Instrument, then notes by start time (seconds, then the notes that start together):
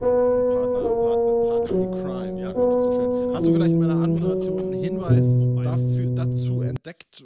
tuba
0.01 B3
0.83 A#3
1.71 F#3
2.55 B3
3.38 E3
4.21 F#3
5.08 B2